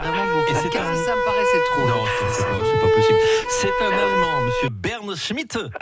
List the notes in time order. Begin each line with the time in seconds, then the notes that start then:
0.03 A#4
0.83 B4
2.59 A4
3.44 B4